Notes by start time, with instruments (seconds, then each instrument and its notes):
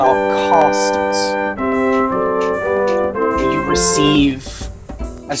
0.00 tuba G3, trombone D4, horn B4, trumpet G5
1.56 trombone C4, tuba C4, horn G4, trumpet E5
2.10 tuba F#3, horn A4, trumpet D5
2.60 tuba G3, trombone B3, horn G4
2.87 horn F4
3.13 tuba A3, trombone C4, horn E4, trumpet C5
3.38 tuba G3
3.67 tuba F3, trombone F4, horn A4
3.94 tuba G3